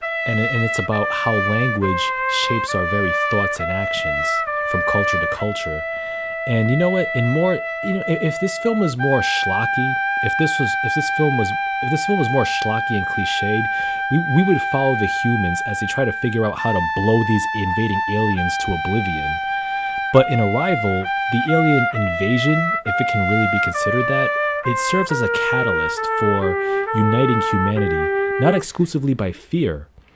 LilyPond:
\new Staff \with { instrumentName = "trumpet" } { \time 4/4 \tempo 4 = 67 e''4 d''4 c''4 d''4 | e''4 d''4 e''2~ | e''2 g''2~ | g''1~ |
g''2~ g''8 a''4.~ | a''8 g''2 f''4 g''8 | f''8 e''4 f''4 d''4 c''8 | ais'4 a'8 g'8 a'4 g'4 | }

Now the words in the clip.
and and it's about how language shapes our very thoughts and actions from culture to culture. And you know what? In more, you know, if, if this film was more schlocky, if this was if this film was if this film was more schlocky and cliched, we, we would follow the humans as they try to figure out how to blow these invading aliens to oblivion. But in Arrival, the alien invasion, if it can really be considered that, it serves as a catalyst for uniting humanity, not exclusively by fear,